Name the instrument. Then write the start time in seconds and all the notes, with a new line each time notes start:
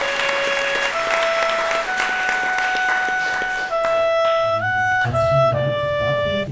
clarinet
0.01 C#5
0.92 E5
1.85 F#5
3.69 E5
4.60 F#5
5.11 E5
5.53 D5